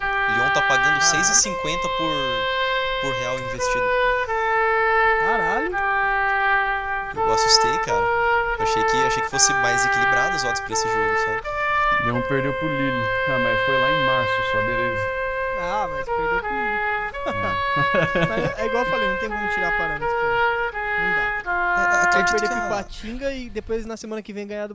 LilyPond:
\new Staff \with { instrumentName = "oboe" } { \time 4/4 \tempo 4 = 84 g'2 c''2~ | c''4 b'4 a'2 | g'2 a'4 ais'4 | a'4 g'2 a'4 |
d''4 c''2.~ | c''2~ c''8 ais'8 gis'4 | cis''2 c''4 gis'4 | ais'4 gis'4 f'2 | }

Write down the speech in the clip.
O Lyon tá pagando Caralho. 6,50 por por real investido. Caralho. Eu assustei, cara. Eu achei que achei que fosse mais equilibrado as odds pra esse jogo, sabe? Lyon perdeu pro Lille. Ah, mas foi lá em março só, beleza. Ah, mas perdeu pro Lille. É. Mas é igual eu falei, não tem como tirar parâmetros pra... Não dá, cara. É, Pode perder que pro a, Patinga e depois na semana que vem ganhar do